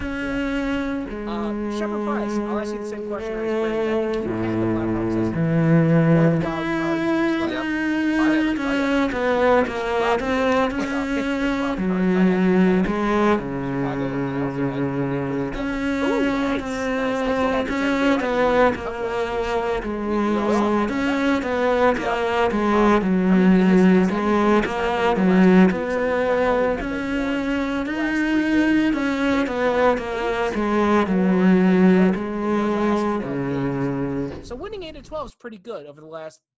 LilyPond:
\new Staff \with { instrumentName = "cello" } { \time 4/4 \tempo 4 = 56 cis'4 gis2 a4 | a,4 e4 e'4 dis'4 | cis'8 b8 ais8 c'8 cis'4 fis4 | gis8 cis2 cis'4 c'8~ |
c'8 cis'8 b8 ais4 gis4 cis'8 | b8 ais8 gis8 fis4 gis8 ais8 fis8 | b4 cis'4 dis'4 cis'8 b8 | ais8 gis8 fis4 gis4 cis4 | }